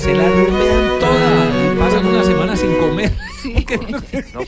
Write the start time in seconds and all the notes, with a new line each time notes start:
0.00 F#3 F#4 A#4 C#5
0.49 B3 B4 D#5
0.99 E3 B3 G#4 E5
1.50 F#3 F#4 C#5
1.77 A#3 B4
1.88 G#3
2.02 A#3 C#5
2.52 B2 D#4 B4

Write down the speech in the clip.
Se la rumbean toda y pasan Claro. una semana sin comer. Sí. No,